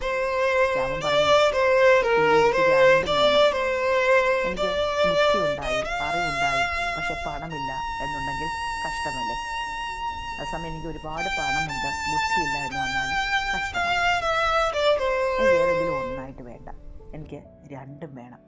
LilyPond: \new Staff \with { instrumentName = "violin" } { \time 4/4 \tempo 4 = 118 c''2 d''4 c''4 | ais'4 c''4 d''4 c''4~ | c''4 d''2 dis''8 f''8~ | f''2~ f''8. ais''4~ ais''16~ |
ais''1~ | ais''2 g''4 a''4~ | a''4 g''2 f''4 | e''4 d''8 c''2~ c''8 | }